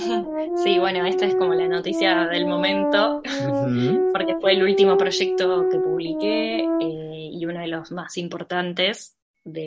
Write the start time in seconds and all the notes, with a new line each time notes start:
0.00 F4
0.23 D#4
0.45 F4
0.89 F#4
1.84 E4
2.30 D4
3.25 C#4
3.74 F#4
4.18 E4
4.44 F#4
4.65 G4
5.10 F#4
6.04 D#4
6.49 E4